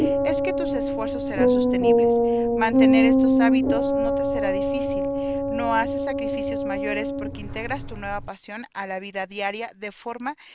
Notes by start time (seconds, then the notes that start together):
0.00 C#4
1.38 B3
1.81 A#3
2.71 C4
3.66 C#4